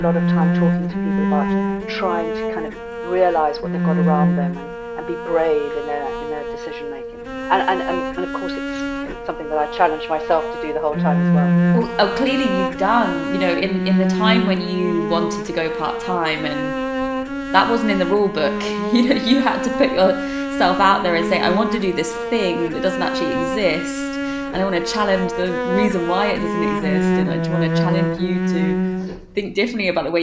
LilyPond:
\new Staff \with { instrumentName = "cello" } { \time 4/4 \tempo 4 = 66 f4 g4 a4 ais4 | f4 ais2. | c'4 cis'4 ais2 | f4 ais8 c'8 cis'4 fis4 |
gis4 ais4 c'4 cis'4 | gis4 c'4 cis'4 gis4 | ais4 c'4 cis'4 ais4 | b8 ais8 gis8 fis8 e4 fis4 | }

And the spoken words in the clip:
lot of time talking to people about trying to kind of realize what they've got around them and and be brave in their in their decision making and and and, and of course it's something that I challenge myself to do the whole time as well. Well, oh, clearly you've done, you know, in in the time when you wanted to go part time and that wasn't in the rule book. You know, you had to put yourself out there and say, I want to do this thing that doesn't actually exist. And I want to challenge the reason why it doesn't exist. And I just want to challenge you to think differently about the way